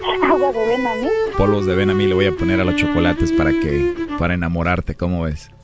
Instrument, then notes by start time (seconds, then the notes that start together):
viola
0.00 F#4
0.54 B4
1.03 A4
1.32 G4
1.57 F#4
2.38 E4
2.63 D4
3.16 E4
3.69 F4
3.96 E4
4.08 D4